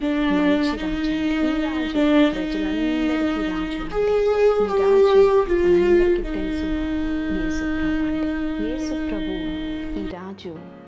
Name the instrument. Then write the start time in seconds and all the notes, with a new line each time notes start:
viola
0.00 D4
0.77 D#4
1.94 D4
2.32 D#4
3.90 G#4
4.68 G4
5.47 F4
6.22 D#4